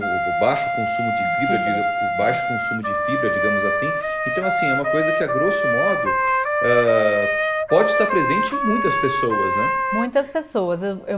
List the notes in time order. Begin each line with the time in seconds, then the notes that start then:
0.00 F5
2.83 D5
4.01 D#5
4.42 F5
4.83 D#5
5.27 D5
6.05 C5
6.45 D5
6.85 D#5
7.69 D5
8.09 C5
8.51 C#5
9.29 C5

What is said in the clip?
o baixo consumo de fibra, fibra. o baixo consumo de fibra, digamos assim. Então assim é uma coisa que a grosso modo uh, pode estar presente em muitas pessoas, né? Muitas pessoas. Eu, eu